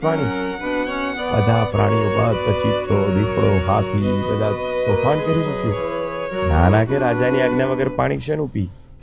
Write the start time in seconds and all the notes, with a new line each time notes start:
0.00 F#3 C#4 A#4 F#5
0.59 B2 D4 B4
0.86 C#4 C#5
1.14 B3 D5
1.71 A#3 F#4 C#5
2.29 B3 B4 D5
2.86 F#3 A#4 C#5
4.00 B3 B4 D#5
4.86 A#3
5.15 G#3 G#4
5.43 F#3
5.71 E3 C#5
6.28 F#3 F#4 A#4
6.61 E4
6.84 B2 D4 F#4 B4